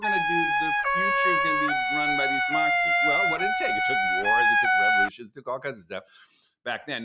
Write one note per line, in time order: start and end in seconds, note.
0.02 0.84 G#5
0.84 1.67 C#5
1.67 2.52 F#5
2.52 3.36 F5
3.38 4.23 F#5
4.24 4.64 G#5
4.64 5.06 F#5